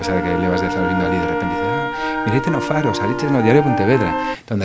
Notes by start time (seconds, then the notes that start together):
0.00 A#3 D4 A#4 F5
1.92 D#4 G5
2.42 D4 F4 A#5
2.68 D#4
2.89 F4
3.17 G#5
3.37 D#4 G5
3.65 D4
3.86 C4 C5 A5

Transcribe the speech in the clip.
pesar de que levas dez anos vindo ali, de repente dice, ah, mireite no faro, saliches no diario de Pontevedra, donde